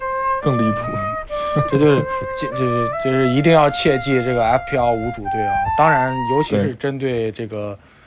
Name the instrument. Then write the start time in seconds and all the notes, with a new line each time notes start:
flute
0.00 C5
0.41 D5
0.82 D#5
1.29 D5
1.69 C5
2.51 D5
2.92 E5
3.33 F5
5.24 G5
5.64 A5
6.05 A#5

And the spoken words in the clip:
更离谱。这就是这这就是一定要切记这个 FPL 无主队啊！当然，尤其是针对这个